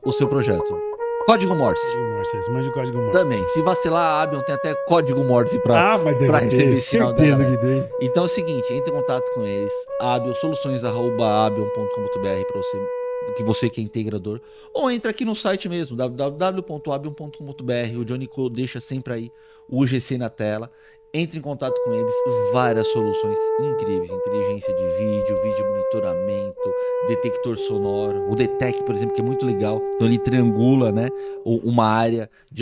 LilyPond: \new Staff \with { instrumentName = "horn" } { \time 4/4 \tempo 4 = 61 gis'4 ais'2 b'4 | cis''4 b'2 cis''4 | b'2 cis''4 b'4~ | b'2 a'2~ |
a'1~ | a'2 b'4 a'4~ | a'8 b'8 c''2 b'4 | g'1 | }